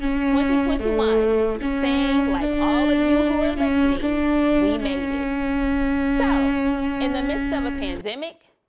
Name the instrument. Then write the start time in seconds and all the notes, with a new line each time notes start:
viola
0.00 C#4
0.79 A3
1.61 C#4
2.40 D4
3.57 C#4
4.01 D4
4.79 C#4